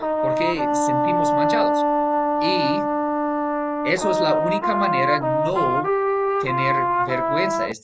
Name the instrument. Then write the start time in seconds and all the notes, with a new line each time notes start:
trombone
0.00 D#4
0.56 D4
4.00 D#4
4.62 F4
5.21 D#4
5.54 F4
5.83 G4
6.46 F4
7.08 E4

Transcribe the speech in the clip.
Porque sentimos manchados. Y eso es la única manera no tener vergüenza, es